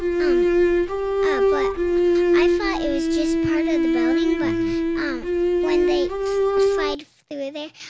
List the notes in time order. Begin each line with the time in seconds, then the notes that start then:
0.00 F4
0.88 G4
1.76 F4
2.61 E4
5.22 F4
6.09 G4